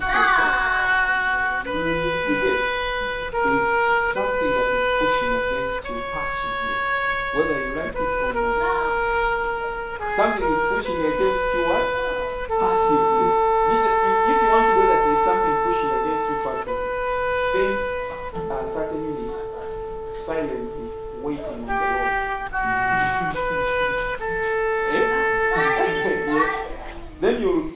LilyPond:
\new Staff \with { instrumentName = "oboe" } { \time 4/4 \tempo 4 = 72 fis'2 b'2 | ais'4 b'2 cis''4~ | cis''4. b'8 ais'2 | gis'8 ais'8 b'2 a'4~ |
a'1 | b'2 a'2~ | a'2 g'4 fis'4 | b'4 a'2. | }